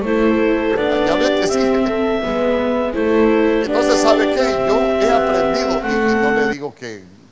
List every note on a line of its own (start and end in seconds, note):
0.00 0.72 A3
0.00 0.77 E4
0.00 1.14 A4
0.00 0.77 C5
0.76 1.48 B3
0.76 1.50 D4
0.76 1.48 D5
1.15 1.86 G4
1.48 2.20 C4
1.48 2.22 C4
1.48 2.92 E5
1.86 2.22 A4
2.22 2.95 G#3
2.22 2.93 B3
2.22 2.94 B4
2.93 3.67 A3
2.93 3.66 E4
2.93 3.67 A4
2.93 3.65 C5
3.66 4.36 B3
3.66 4.38 D4
3.66 5.84 G4
3.66 4.38 D5
4.36 5.09 C4
4.36 6.53 C4
4.36 5.82 E5
5.14 5.82 B3
5.82 6.53 A3
5.82 6.53 A4
5.82 6.53 F#5